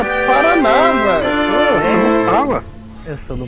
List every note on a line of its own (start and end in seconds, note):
0.00 0.61 B3
0.00 1.20 G4
0.00 0.61 D5
0.00 0.62 G5
0.61 1.22 C4
0.61 1.21 C5
0.61 1.20 E5
1.20 1.82 D4
1.20 1.82 F4
1.20 2.43 A4
1.20 1.80 D5
1.81 2.42 A3
1.81 2.45 E4
1.81 2.41 C5